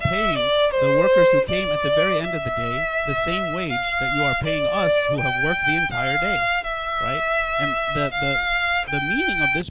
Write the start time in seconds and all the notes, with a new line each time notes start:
0.00 E5
0.35 D5
0.70 C5
1.47 D5
2.22 E5
3.68 F5
4.44 D5
5.16 G5
5.90 F5
6.63 E5
8.10 F5
8.87 G5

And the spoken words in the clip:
paying the workers who came at the very end of the day the same wage that you are paying us who have worked the entire day, right? And the, the, the meaning of this